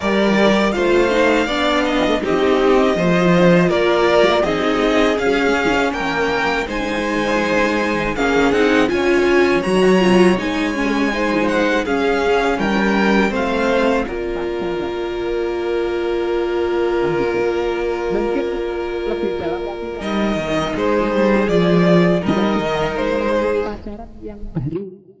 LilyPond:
<<
  \new Staff \with { instrumentName = "violin" } { \time 4/4 \tempo 4 = 81 d''4 f''2 dis''4~ | dis''4 d''4 dis''4 f''4 | g''4 gis''2 f''8 fis''8 | gis''4 ais''4 gis''4. fis''8 |
f''4 g''4 f''4 d''4~ | d''1~ | d''2. dis''4 | c''4 d''4 dis''4 c''4 | }
  \new Staff \with { instrumentName = "violin" } { \time 4/4 ais'4 c''4 d''8 dis''8 g'4 | c''4 ais'4 gis'2 | ais'4 c''2 gis'4 | cis''2. c''4 |
gis'4 ais'4 c''4 ais'4~ | ais'1~ | ais'1 | gis'2 ais'4. gis'8 | }
  \new Staff \with { instrumentName = "viola" } { \time 4/4 g'4 f'8 dis'8 d'4 dis'4 | f'2 dis'4 cis'4~ | cis'4 dis'2 cis'8 dis'8 | f'4 fis'8 f'8 dis'8 cis'8 dis'4 |
cis'2 c'4 f'4~ | f'1~ | f'2. dis'4~ | dis'4 f'4 dis'2 | }
  \new Staff \with { instrumentName = "cello" } { \time 4/4 g4 a4 b4 c'4 | f4 ais4 c'4 cis'4 | ais4 gis2 ais8 c'8 | cis'4 fis4 gis2 |
cis'4 g4 a4 ais4~ | ais1~ | ais2. g8 dis8 | gis8 g8 f4 g8 dis8 gis4 | }
>>